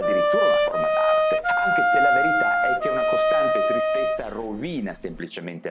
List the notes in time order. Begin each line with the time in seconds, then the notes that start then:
0.00 D5
0.70 D#5
1.42 F5
2.79 D#5